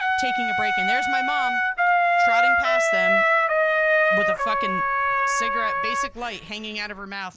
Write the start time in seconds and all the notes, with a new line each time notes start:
0.00 F#5
1.77 F5
2.64 E5
3.48 D#5
4.38 C#5